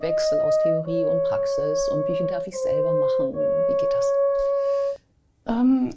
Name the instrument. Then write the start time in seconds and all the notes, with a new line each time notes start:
horn
0.00 D#5
0.84 C#5
2.52 C5
3.33 C#5